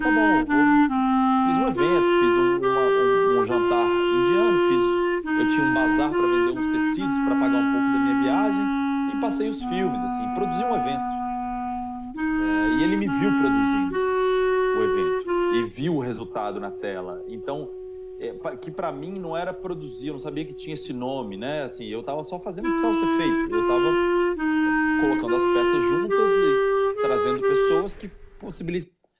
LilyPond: \new Staff \with { instrumentName = "clarinet" } { \time 4/4 \tempo 4 = 69 dis'8 d'8 c'4 f'4 g'4 | f'2 dis'4 f'8 dis'8 | cis'2. b4~ | b2 dis'4 cis'4 |
fis'4. f'8 fis'2~ | fis'1~ | fis'2 e'4 f'4 | dis'4 f'4 g'4 gis'8 g'8 | }